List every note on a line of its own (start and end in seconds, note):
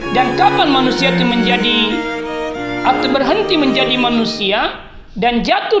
0.00 0.64 C#3
0.00 1.28 F4
0.00 0.33 C#5
0.00 0.64 G#5
0.34 0.65 B4
0.64 0.96 D#3
0.64 2.88 A#4
0.64 1.89 F#5
0.97 1.28 F3
1.28 1.60 F#3
1.28 2.56 D#4
1.60 1.92 G#3
1.89 2.55 A#3
1.89 2.21 F5
2.25 2.53 D#5
2.53 3.19 A#2
2.53 3.20 D4
2.53 3.17 F5
2.89 3.20 G#4
3.20 4.48 D#3
3.20 4.47 A#3
3.20 4.48 G4
3.20 4.50 D#5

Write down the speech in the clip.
dan kapan manusia itu menjadi atau berhenti menjadi manusia dan jatuh